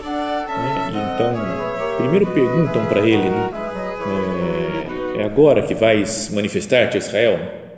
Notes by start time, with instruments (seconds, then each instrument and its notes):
0.00 bassoon D4, viola A4, violin D5, flute F#5
0.46 bassoon C#4, violin E5, flute A5
0.91 bassoon C4, violin D#5, flute F#5
1.33 bassoon C#4, viola G#4, violin C#5, flute E5
1.57 bassoon B3
1.78 bassoon A#3, viola G4
2.22 bassoon B3, viola F#4, violin B4, flute D#5
2.64 bassoon G#3, viola G#4, flute E5
3.08 bassoon D#3, viola F#4, flute F#5
3.29 violin A#4
3.50 bassoon G#3, viola G#4, violin B4, flute E5
3.73 bassoon F#3, flute D#5
3.97 bassoon E3, flute C#5
4.38 bassoon F#3, viola F#4
4.63 violin A#4
4.72 viola E4
4.82 bassoon B2, viola D#4, flute B4
4.89 violin F#4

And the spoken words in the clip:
né, e então, primeiro perguntam para ele, né, é, é agora que vais manifestar-te a Israel?